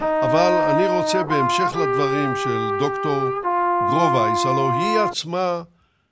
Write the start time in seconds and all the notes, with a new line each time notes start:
0.00 D#4
1.29 F4
1.73 G4
3.43 F4